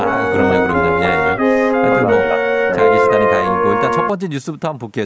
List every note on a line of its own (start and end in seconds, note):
0.00 0.35 A#3
0.00 0.34 C#4
0.00 0.70 A#4
0.00 0.73 F#5
0.36 0.70 C4
0.36 0.68 D#4
0.68 1.37 C#4
0.68 1.02 F4
0.68 1.03 G#4
0.68 1.37 F5
1.03 1.38 F#4
1.03 1.37 A#4
1.37 2.04 C4
1.37 2.06 G#4
1.37 2.07 C5
1.37 1.71 D#5
1.72 2.07 F5
2.04 2.72 A#3
2.04 2.76 A#4
2.04 2.75 C#5
2.04 2.75 F#5
2.75 3.44 A3
2.75 4.10 F4
2.75 3.42 C5
2.75 3.09 F5
3.09 3.43 D#5
3.42 4.10 A#3
3.42 4.10 A#4
3.42 4.10 C#5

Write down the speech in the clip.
아, 그럼요, 그럼요. 예, 예. 하여튼 뭐, 감사합니다. 네. 잘 계시다니 다행이고, 일단 첫 번째 뉴스부터 한번 볼게요.